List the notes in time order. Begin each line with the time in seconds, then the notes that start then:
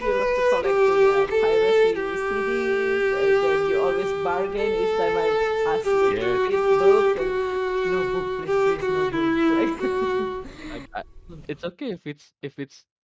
0.00 B4
0.63 G4
1.30 A4
1.95 G4
4.57 A4
5.83 G4
6.21 F#4
6.51 G4
7.18 F#4
8.46 G4
8.81 F#4
9.12 E4
9.79 F#4